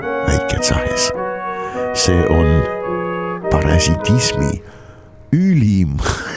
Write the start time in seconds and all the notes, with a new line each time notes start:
0.00 A#3 C#4 C#5 F#5
0.55 B3 D#4 B4 D#5
0.86 E4
1.14 F#3 F#4 C#5
1.43 A#4
1.70 B3 B4 D#5
2.00 A#3
2.27 G#3 G#4
2.56 F#3
2.82 F3 C#5
3.40 G3 D#4 A#4 D#5
3.99 G#3 G#4 B4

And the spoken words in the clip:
väike tsahes. see on parasitismi ülim